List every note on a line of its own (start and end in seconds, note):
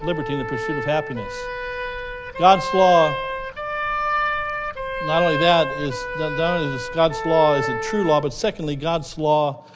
0.00 1.14 A4
1.14 2.32 B4
2.34 3.51 C5
3.56 4.73 D5
4.75 5.89 C5
5.89 7.06 B4
7.09 8.27 A4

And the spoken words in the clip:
liberty, and the pursuit of happiness. God's law, not only that, is not only is God's law is a true law, but secondly, God's law